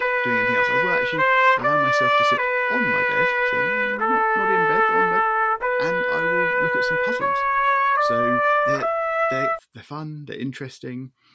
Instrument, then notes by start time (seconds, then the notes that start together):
trumpet
0.00 B4
1.17 C5
1.63 D5
2.38 B4
3.99 A4
5.61 B4
7.20 C#5
7.96 D5
8.81 E5